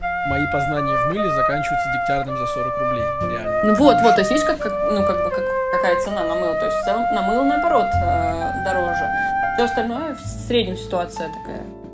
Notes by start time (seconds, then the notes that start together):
0.01 F5
0.75 D5
1.15 D#5
1.49 F5
2.26 D5
3.42 D#5
3.83 F5
4.17 D#5
4.58 D5
5.30 C5
6.08 D#5
6.82 F5
8.39 G5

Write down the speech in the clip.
мои познания в мыле заканчиваются дегтярным за 40 рублей, реально. Ну вот, вот, то есть видишь, как, как, ну, как бы, как, какая цена на мыло, то есть в целом на мыло, наоборот, э, дороже. Все остальное в среднем ситуация такая